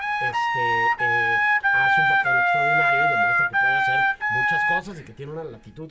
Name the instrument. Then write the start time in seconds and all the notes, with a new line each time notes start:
trumpet
0.00 G#5
0.32 A#5
0.97 G#5
1.62 G5
2.24 F5
3.52 G5
4.20 G#5